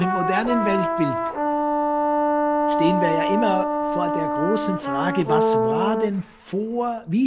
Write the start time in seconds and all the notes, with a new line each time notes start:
0.00 F#4
0.46 E4
1.34 D4
4.81 C#4
5.24 A3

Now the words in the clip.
im modernen Weltbild stehen wir ja immer vor der großen Frage, was war denn vor, wie